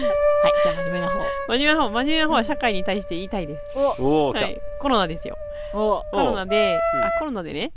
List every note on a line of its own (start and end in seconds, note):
0.00 0.74 D5
0.75 1.48 C#5
1.48 6.47 D5
6.47 7.22 E5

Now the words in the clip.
はいじゃあ真面目な方。真面目な方真面目な方は社会に対して言いたいです、お。おお、来た。はい、コロナですよ。お。おコロナで、う。ん。あコロナでね。